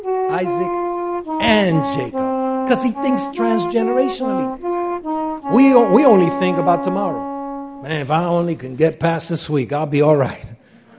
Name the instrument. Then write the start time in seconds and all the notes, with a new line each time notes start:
saxophone
0.00 F#4
0.39 F4
1.22 D#4
1.66 C#4
2.09 C4
2.91 C#4
3.33 F4
3.73 F#4
4.16 C4
4.58 F4
5.01 D#4
5.39 C#4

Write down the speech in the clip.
Isaac, and Jacob. Because he thinks transgenerationally. We, we only think about tomorrow. Man, if I only can get past this week, I'll be all right.